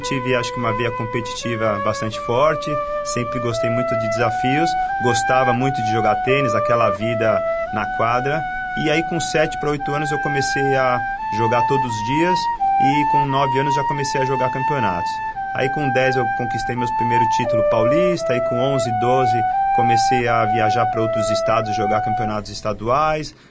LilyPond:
\new Staff \with { instrumentName = "flute" } { \time 4/4 \tempo 4 = 86 b'2 cis''4 d''4~ | d''4 e''4 fis''4 g''4 | fis''4 d''4 e''4 fis''4~ | fis''2 g''2 |
a''4 ais''4 g''8 a''8 ais''4 | a''2 g''2 | a''4 d''4 e''4 fis''4 | g''4 fis''4 e''4 fis''4 | }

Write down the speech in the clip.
tive, acho que uma via competitiva bastante forte, sempre gostei muito de desafios, gostava muito de jogar tênis, aquela vida na quadra. E aí com 7 para 8 anos eu comecei a jogar todos os dias e com 9 anos já comecei a jogar campeonatos. Aí com 10 eu conquistei meus primeiro título paulista, aí com 11, 12 comecei a viajar para outros estados, jogar campeonatos estaduais,